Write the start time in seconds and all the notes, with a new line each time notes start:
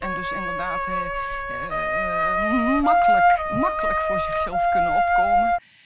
0.01 C#5
1.69 D#5
2.82 F5
3.36 D#5
4.51 F5